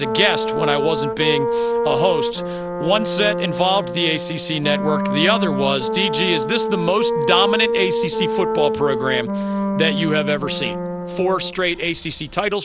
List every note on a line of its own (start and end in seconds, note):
0.00 1.15 A3
1.17 2.32 A#3
2.34 4.62 F3
4.62 5.77 G3
5.77 6.93 A3
6.95 8.09 A#3
8.09 9.24 A3
9.24 10.38 G3
10.38 11.53 F3